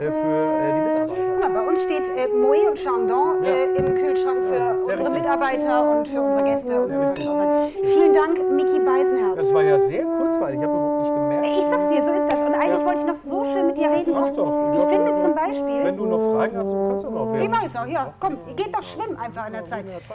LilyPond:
\new Staff \with { instrumentName = "horn" } { \time 4/4 \tempo 4 = 109 dis'2 fis'2 | gis'4 fis'2.~ | fis'4 e'4 d'4 cis'4 | b8 cis'8 d'4 g'4 fis'4~ |
fis'4 g'4 e'4 d'4~ | d'1 | cis'4 d'8 cis'8 d'2 | cis'4 a4 g4 a4 | }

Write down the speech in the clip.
äh, für äh, die Mitarbeiter. Guck mal, bei uns steht äh, Moet und Chandon Ja. äh, im Kühlschrank für unsere richtig. Mitarbeiter und für unsere Gäste und Sehr so soll es auch sein. Vielen Dank, Miki Beisenherz. Das war ja sehr kurzweilig, ich habe überhaupt nicht gemerkt. ich sag's dir, so ist das. Und eigentlich wollte ich noch so schön mit dir reden. Frag ich doch. ich, glaub, finde zum Beispiel. Wenn du noch Fragen hast, kannst du noch. Ich mach jetzt auch, ja, komm, geht doch schwimmen einfach in der Ja, Zeit.